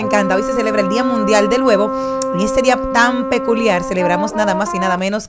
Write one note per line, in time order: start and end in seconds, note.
0.00 3.98 C4
3.98 4.31 D4
4.32 4.65 D#4
4.65 4.98 F4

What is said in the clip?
encanta. Hoy se celebra el Día Mundial del Huevo. Y este día tan peculiar celebramos nada más y nada menos